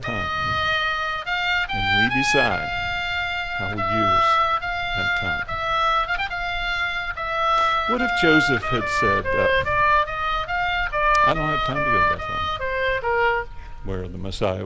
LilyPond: \new Staff \with { instrumentName = "oboe" } { \time 4/4 \tempo 4 = 143 dis''2. f''4 | g''4 gis''4 f''2~ | f''4 e''2 f''4~ | f''4 e''4. f''16 g''16 f''4~ |
f''4 e''2 f''4~ | f''8 dis''8 d''4 c''4 d''4 | dis''4 f''4 d''4 dis''4 | d''4 dis''4 c''4 ais'4 | }